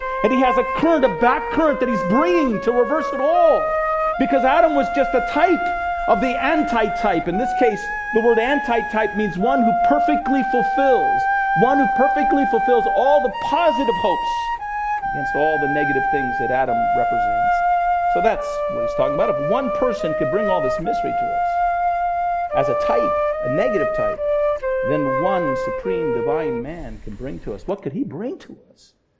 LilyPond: \new Staff \with { instrumentName = "flute" } { \time 4/4 \tempo 4 = 72 c''4 ais'4 c''4 cis''4 | dis''4 f''2.~ | f''8. fis''8 gis''2 f''8.~ | f''16 g''2.~ g''8. |
ais''4. gis''8 g''2 | f''2 d''2 | dis''4 f''2 d''4 | dis''4 d''8 c''4. ais'4 | }